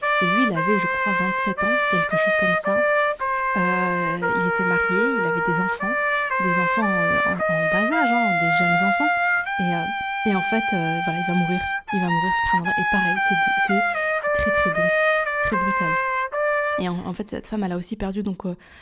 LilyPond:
\new Staff \with { instrumentName = "trumpet" } { \time 4/4 \tempo 4 = 114 d''4 c''2 d''4 | dis''4 d''4 c''2 | ais'2. d''4 | c''4 d''4 dis''4 f''4~ |
f''2 g''2~ | g''2~ g''8 gis''8 ais''4 | gis''4 g''4 f''8 dis''8 d''4 | dis''4 d''8 c''4. d''4 | }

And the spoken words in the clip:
Et lui, il avait, je crois, 27 ans, quelque chose comme ça. Il était marié, il avait des enfants, des enfants en, en bas âge, hein, des jeunes enfants, et et en fait, euh, voilà, il va mourir il va mourir, subhanallah. Et pareil, c'est très très brusque, c'est très brutal. Et en, fait, cette femme, elle a aussi perdu donc euh,